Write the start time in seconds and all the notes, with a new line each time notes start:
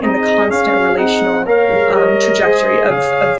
0.00 C4 D#4 G#4 D#5
0.48 C#4 F5
0.95 C4 D#4 F#5
1.45 A#3 A#4 C#5 F5
1.71 G#3
1.91 G3 D#5
2.42 G#3 G#4 C5
2.88 C#3 C#5 F5